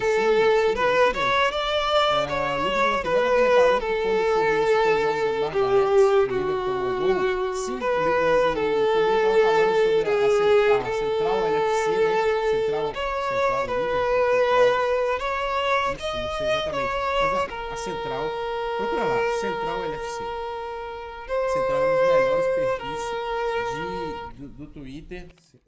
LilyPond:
\new Staff \with { instrumentName = "violin" } { \time 4/4 \tempo 4 = 79 a'4 b'8 cis''8 d''4 cis''4 | b'4 a'2~ a'16 g'8.~ | g'16 fis'2 b'4 a'8.~ | a'4~ a'16 gis'4 a'4.~ a'16~ |
a'4 cis''4 b'2 | cis''4 dis''4 cis''4 ais'4~ | ais'1 | c''2 ais'2 | }